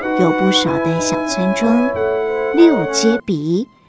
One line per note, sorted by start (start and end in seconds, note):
0.00 0.64 D#4
0.00 0.65 F#4
0.00 1.28 B4
0.00 0.65 F#5
0.65 0.97 E4
0.65 2.57 E4
0.65 1.94 G#5
0.97 1.27 D#4
1.27 1.59 C#4
1.27 2.24 C#5
1.61 1.93 B3
1.94 3.20 A3
1.94 3.20 F#5
2.25 2.57 C5
2.58 2.86 D#4
2.58 3.20 C#5
2.86 3.18 C#4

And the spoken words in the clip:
有不少的小村庄。六街鼻，